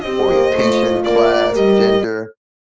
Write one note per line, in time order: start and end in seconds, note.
0.00 0.27 C4
0.00 0.54 G4
0.00 1.03 C5
0.00 1.02 D#5
0.27 0.53 A#3
0.54 1.05 A3
0.54 1.53 F4
1.03 1.56 A#3
1.03 2.04 A#4
1.03 1.54 D5
1.53 2.04 G3
1.53 2.04 G4
1.53 2.04 D#5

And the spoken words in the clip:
orientation, class, gender,